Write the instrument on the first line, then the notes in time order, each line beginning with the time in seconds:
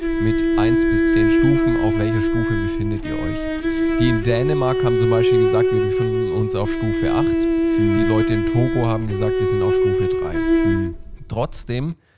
viola
0.00 E4
3.03 D#4
3.62 E4
4.23 F#4
6.63 E4
9.10 F#4
10.32 E4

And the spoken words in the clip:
mit 1 bis 10 Stufen. Auf welcher Stufe befindet ihr euch? Die in Dänemark haben zum Beispiel gesagt, wir befinden uns auf Stufe 8. Mhm. Die Leute in Togo haben gesagt, wir sind auf Stufe 3. Mhm. Trotzdem